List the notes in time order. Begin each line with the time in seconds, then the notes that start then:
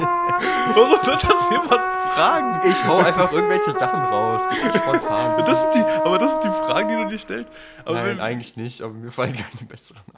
0.00 F4
0.43 F#4
1.23 F4
1.68 F#4
3.35 G#4
3.74 F#4
4.60 E4
5.03 D#4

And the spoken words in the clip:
Warum soll das jemand fragen? ich hau einfach irgendwelche Sachen raus. Spontan. Das sind die, aber das sind die Fragen, die du dir stellst. Aber Nein, wenn, eigentlich nicht, aber mir fallen keine besseren